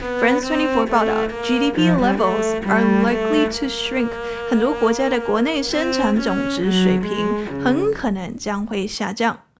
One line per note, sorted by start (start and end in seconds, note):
0.00 0.43 B3
0.43 0.87 C4
0.87 1.30 A3
1.30 1.74 A#3
1.77 1.99 F3
1.99 2.17 G3
2.17 2.61 A3
2.64 3.08 G3
3.08 3.50 A3
3.50 5.71 A#3
5.72 6.16 C4
6.17 6.61 C#4
6.63 7.02 F#3
7.02 7.46 G#3
7.49 7.93 C#3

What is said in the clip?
France 24报道，GDP levels are likely to shrink，很多国家的国内生产总值水平很可能将会下降。